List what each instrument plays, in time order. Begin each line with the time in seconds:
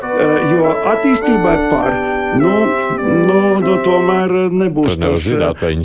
0.00 tuba B3, trombone F#4, horn B4, trumpet D5
0.58 tuba C#4, trombone E4, horn A4, trumpet E5
1.21 tuba D4, trombone D4, trumpet F#5
1.80 tuba B3, horn G4, trumpet G5
2.39 tuba C4, trombone C4, trumpet E5
2.97 trombone G3, tuba B3, trumpet D5
3.60 tuba C4, trombone C4, trumpet E5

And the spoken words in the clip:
eh, jo attīstībai par nu, nu, nu, tomēr nebūs tas, zināt,